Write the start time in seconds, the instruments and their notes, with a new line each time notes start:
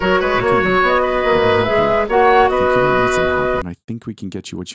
0.00 bassoon F#3, clarinet F#4, oboe A#4, flute C#5
0.20 bassoon G#3, oboe B4
0.41 bassoon A#3, oboe C#5
0.63 bassoon F#3
0.82 bassoon B3, flute D#5
1.02 oboe B4
1.24 bassoon A#3
1.64 clarinet G#4, flute E5
1.70 bassoon G#3
2.08 bassoon A#3, clarinet F#4, oboe C#5, flute F#5
2.48 bassoon B3, oboe B4, flute D#5